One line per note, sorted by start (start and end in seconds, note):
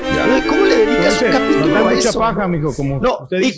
0.00 0.41 C4
0.00 0.42 D#4
0.00 0.20 C5
0.00 0.86 G5
0.20 0.41 A#4
0.42 0.83 C#4
0.42 0.83 E4
0.42 1.46 A4
0.83 1.24 D4
0.83 1.23 F5
1.23 1.65 A3
1.23 1.66 C#4
1.23 1.65 E5
1.46 1.65 G4
1.65 1.87 B3
1.65 1.86 D4
1.65 2.07 F#4
1.65 2.07 D5
1.87 2.07 A3
1.87 2.08 F#4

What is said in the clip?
Ya. Eh, ¿Cómo le dedicas un capítulo da a mucha eso? paja, no? mijo, como No, usted ¿y dice.